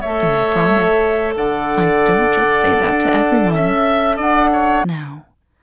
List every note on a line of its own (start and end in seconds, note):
0.00 1.36 A3
0.00 4.84 A4
0.00 1.34 C#5
0.00 1.33 E5
1.36 2.86 D3
1.36 3.53 D5
1.36 3.50 F#5
2.86 3.52 D4
3.50 4.18 C#4
3.50 4.17 E5
3.50 4.16 E5
4.16 4.84 D4
4.16 4.49 D5
4.16 4.84 F#5
4.52 4.84 C#5